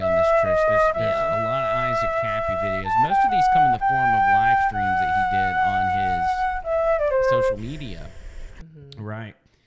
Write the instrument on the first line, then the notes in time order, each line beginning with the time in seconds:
flute
0.00 E5
0.45 D#5
0.93 E5
2.84 A5
3.09 G5
3.28 F#5
3.79 G5
4.71 F#5
6.63 E5
6.99 D5
7.10 C5